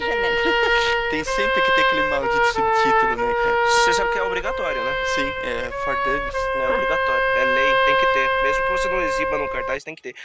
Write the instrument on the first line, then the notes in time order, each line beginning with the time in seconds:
oboe
0.00 A#4
1.25 C5
2.21 A#4
2.54 A4
3.16 A#4
4.44 C5
5.70 C#5
6.32 C5